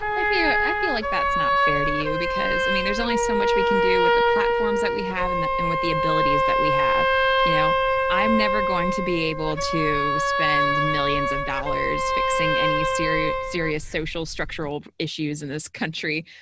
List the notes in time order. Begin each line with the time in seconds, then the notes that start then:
0.00 G#4
1.01 C#5
2.04 C5
3.07 A#4
5.16 C5
9.55 C#5
11.64 C5